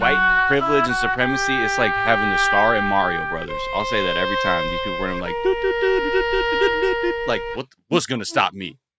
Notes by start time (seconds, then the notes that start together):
0.00 F#4
0.59 E4
0.88 F#4
1.18 G4
3.48 C5
5.24 A#4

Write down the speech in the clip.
white privilege and supremacy. It's like having the star in Mario Brothers. I'll say that every time. These people were like, like, what, what's going to stop me?